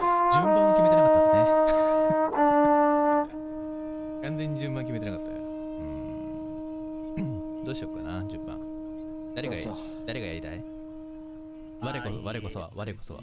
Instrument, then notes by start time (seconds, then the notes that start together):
trombone
0.00 F4
0.43 D#4
2.36 D4
3.25 D#4